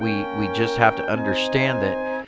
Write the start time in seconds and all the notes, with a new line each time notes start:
0.00 A#3 C#4 A#4 G5
1.12 C4 D#4 C5 G#5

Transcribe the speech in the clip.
we we just have to understand that